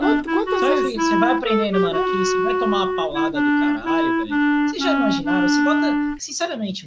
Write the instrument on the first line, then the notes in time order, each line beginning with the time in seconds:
clarinet
0.00 D4
0.24 E4
0.44 F#4
0.95 E4
1.42 A4
1.71 G4
1.90 F#4
3.11 E4
3.32 D4
3.83 E4
4.27 D4
4.77 C#4
5.23 D4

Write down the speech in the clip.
quant- quantas vezes. filho, você vai aprendendo, mano, É. que você vai tomar uma paulada do caralho, velho. Vocês já imaginaram? Se bota, sinceramente,